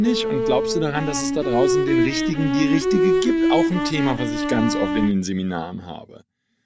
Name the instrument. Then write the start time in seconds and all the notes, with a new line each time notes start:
viola
0.03 A3
0.93 C#4
1.41 F#4
1.87 E4
2.08 D#4
2.34 C#4
2.80 F#4
3.25 E4
3.73 D4
3.93 C#4
4.17 D4